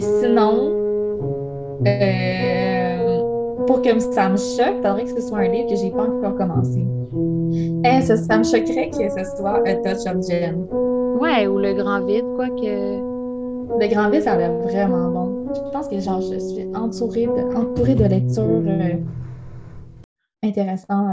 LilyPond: \new Staff \with { instrumentName = "tuba" } { \time 4/4 \tempo 4 = 101 gis2 cis4 b,4 | b4 ais4 b2~ | b4 ais4 b4 b,4 | e2 e'4 cis'4 |
ais4 fis4 b2~ | b2. ais8 gis8 | ais4 b4 cis'4 fis4~ | fis4 b4 b,4 e4 | }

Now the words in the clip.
sinon, euh, pour que ça me choque, il faudrait que ce soit un livre que je n'ai pas encore commencé. Ça, ça me choquerait que ce soit A Touch of Jen. Ouais, ou le grand vide, quoi que. Le Grand Vide, ça a l'air vraiment bon. Je pense que genre, je suis entourée de, entourée de lectures euh, intéressantes